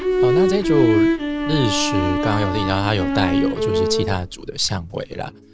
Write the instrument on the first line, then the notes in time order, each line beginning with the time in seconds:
viola
0.00 F#4
0.63 E4
1.18 D4
2.95 C#4
3.55 A3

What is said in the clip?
好，那这组日食刚刚有提到它有带有就是其他组的相位啦。